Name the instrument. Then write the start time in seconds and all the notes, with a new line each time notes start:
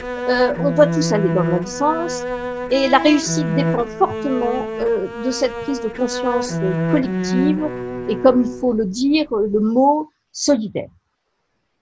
cello
0.00 B3
0.56 E3
1.62 B3
2.71 E4
3.26 E3
3.79 A3
4.86 A#3
5.97 B3
6.49 E3
7.03 F#3
7.57 B2